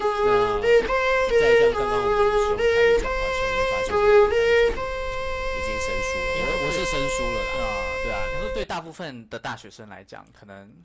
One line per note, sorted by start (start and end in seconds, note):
0.00 0.63 G#4
0.63 0.84 A#4
0.88 1.29 C5
1.29 1.72 A#4
1.72 2.58 G#4
2.58 3.01 A#4
3.03 3.89 C5
3.89 4.30 G#4
4.30 4.73 A#4
4.76 8.64 C5